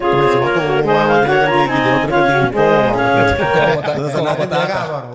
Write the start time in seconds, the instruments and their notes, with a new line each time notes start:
0.00 cello C#4, saxophone F4, clarinet G#4 C#5
0.24 cello C4
0.42 cello A#3, clarinet A#4
0.65 saxophone F#4
0.83 cello G#3, saxophone G#4, clarinet C5 D#5
1.07 clarinet F5
1.24 cello A#3, saxophone F#4, clarinet C#5 F#5
1.46 saxophone F4, clarinet A#5
1.65 cello C4, saxophone D#4, clarinet D#5 G#5
2.08 cello C#4, saxophone F4, clarinet C#5 F5
2.29 saxophone F#4
2.51 cello G#3, saxophone G#4, clarinet C5 D#5
2.94 cello C#4, clarinet C#5 F5
3.36 cello A#3, saxophone A#4, clarinet G5